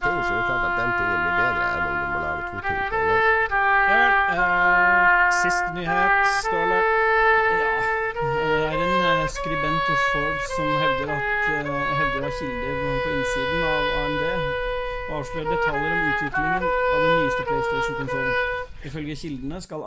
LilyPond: \new Staff \with { instrumentName = "oboe" } { \time 4/4 \tempo 4 = 103 f'1~ | f'8 g'8 a'4 g'4. f'8~ | f'2 g'4 a'4~ | a'2 ais'4 c''4 |
cis''2 c''4 gis'4 | cis''4 b'2.~ | b'2~ b'8 ais'8 gis'4 | fis'8 b'4. ais'4 b'4 | }